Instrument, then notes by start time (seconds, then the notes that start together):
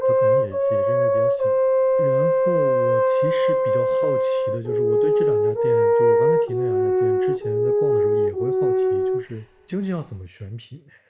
horn
0.00 C5
0.50 C#5
1.38 C5
4.64 G#4
5.55 A#4
6.47 F#4
7.41 G#4
8.32 F#4